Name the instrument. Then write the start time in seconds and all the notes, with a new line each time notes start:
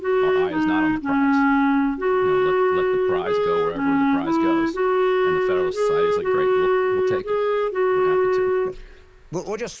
clarinet
0.00 F#4
0.48 D#4
1.01 C#4
1.97 F#4
3.22 G#4
3.73 C#4
4.22 E4
4.73 F#4
5.72 G#4
6.21 F#4
7.23 G#4
7.71 F#4